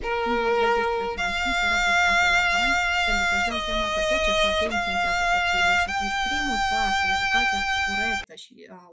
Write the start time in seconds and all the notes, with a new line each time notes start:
0.03 A#4
1.17 F5
3.50 D#5
4.71 F5
5.87 G5